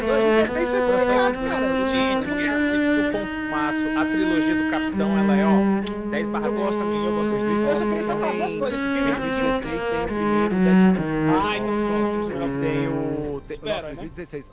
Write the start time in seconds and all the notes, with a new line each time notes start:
0.00 A3
0.47 B3
1.34 C4
2.24 D4
3.13 D#4
4.93 G3
5.82 G#3
8.70 C#4
9.17 C4
9.63 A#3
10.08 G#3
10.51 F#3
10.97 D#3
11.41 G#3
12.32 C#3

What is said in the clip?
2016 foi complicado, cara. foi 2016 foi Gente, Guerra. Civil foi um filmaço. A trilogia do Capitão, ela é, ó, 10 barra Eu 10. gosto também, eu gosto também. 2016 Eu só queria só falar duas coisas desse filme, rapidinho. 2016 tem o primeiro Deadpool. Ah, então pronto, temos o melhor E filme. tem o. Super-herói, nossa, né? 2016.